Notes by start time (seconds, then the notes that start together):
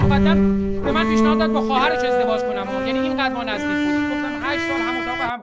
0.00 G3
0.88 A3
1.79 B3
2.65 C4
3.55 D4
4.42 E4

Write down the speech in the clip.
مقدم به من پیشنهاد داد با خواهرش ازدواج کنم ها. یعنی اینقدر ما نزدیک بودیم. گفتم هشت سال هم اتاق و هم